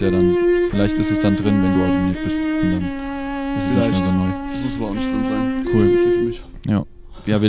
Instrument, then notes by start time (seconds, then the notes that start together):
viola
0.00 F4
0.72 D#4
1.42 C#4
2.14 D#4
2.80 C#4
4.94 C4
5.64 F4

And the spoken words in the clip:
ja dann. Vielleicht ist es dann drin, wenn du ordiniert bist. Und dann ist es nicht mehr Vielleicht. so neu. Das muss aber auch nicht drin sein. Cool. Schon okay für mich. Ja, wir